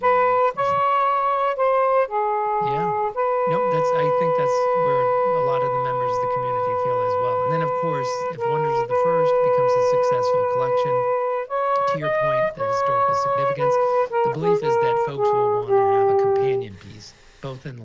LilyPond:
\new Staff \with { instrumentName = "saxophone" } { \time 4/4 \tempo 4 = 115 b'4 cis''2 c''4 | gis'2 b'2~ | b'1~ | b'1 |
ais'4 b'2.~ | b'2 cis''4 dis''4 | cis''2 b'4 ais'8 gis'8 | ais'4 gis'4 g'2 | }